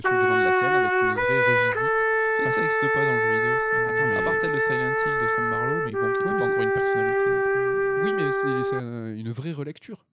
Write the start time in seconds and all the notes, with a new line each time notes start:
0.04 F#4
1.16 B4
1.75 A4
5.92 G4